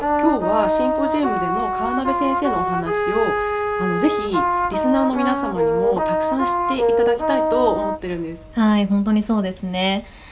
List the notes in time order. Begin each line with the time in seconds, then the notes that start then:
0.00 D4
0.40 D#4
1.22 F#4
2.04 F4
2.44 F#4
2.85 G#4
4.33 F4
4.71 D#4
5.13 C#4
5.54 A#3
5.97 D#4
6.38 F4
6.77 A#3
7.18 D#4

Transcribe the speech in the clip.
今日はシンポジウムでの川鍋先生のお話をあのぜひリスナーの皆様にもたくさん知っていただきたいと思ってるんです。はい本当にそうですね